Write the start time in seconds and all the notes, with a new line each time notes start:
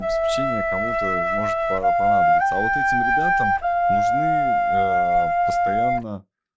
0.00 E5
1.81 F5
2.38 G5
3.61 F5